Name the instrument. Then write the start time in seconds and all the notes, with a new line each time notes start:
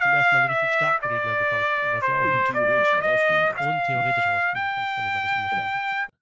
trumpet
0.00 F5
0.48 E5
1.01 D5
2.01 C5
2.53 D5
3.01 D#5
3.57 F5
4.55 G5